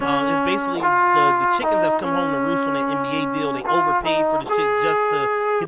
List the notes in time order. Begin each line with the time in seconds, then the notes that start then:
0.00 C#4
0.82 F4
1.62 D#4
2.02 C#4
3.65 F4
4.03 D#4
4.49 G#4